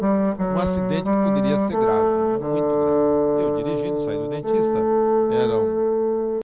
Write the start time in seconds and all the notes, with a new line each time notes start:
0.00 G3
0.38 F#3
1.04 G3
1.71 A3
2.40 D3
4.41 A3